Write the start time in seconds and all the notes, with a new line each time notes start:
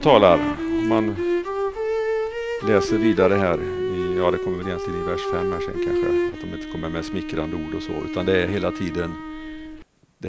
0.00 C#4
0.27 D4
0.57 E4
1.16 F4
1.44 G4
1.75 A4
2.31 A#4
2.60 G4
2.88 E4
3.16 A4
3.31 G4
3.45 F#4
4.62 G4
5.74 F4
6.32 D#4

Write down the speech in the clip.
talar. Om Man läser vidare här, i, ja det kommer väl egentligen i vers 5 här sen kanske, att de inte kommer med smickrande ord och så, utan det är hela tiden det